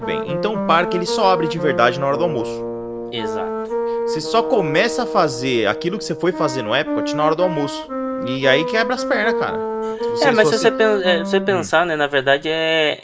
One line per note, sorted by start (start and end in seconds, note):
0.00 0.25 A3
0.25 0.51 F3
0.52 0.78 G3
0.78 1.05 A3
1.05 1.55 A#3
1.55 2.08 F3
2.09 3.14 A#2
3.17 3.68 A3
3.68 4.21 A#3
4.21 6.30 D#3
6.30 6.83 D#4
6.84 7.36 D4
7.38 7.87 D#4
7.87 8.40 C4
8.40 8.92 B3
8.95 9.21 C4
9.21 9.45 A#3
9.45 9.97 A3
9.97 10.50 A#3
10.51 11.02 C4
11.02 11.55 G3